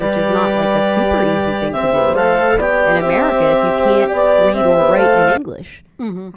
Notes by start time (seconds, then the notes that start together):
0.00 G3 G4 B4 D5
1.72 C4 C5 E5
1.93 B3
2.15 A3 A4 F5
2.57 B3 G4 D5 G5
3.00 C4 C5 E5
4.08 B3 D5
4.53 C4 C5 E5
4.78 B3
4.95 A3 A4 F5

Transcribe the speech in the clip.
which is not like a super easy thing to do Right. in America. If you can't read or write in English, Mm-hmm.